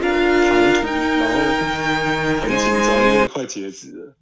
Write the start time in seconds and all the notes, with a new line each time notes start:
0.00 D4 F4 A#4 F5
0.81 D#4 G5
1.61 D#3
2.46 G#3 C5 G#5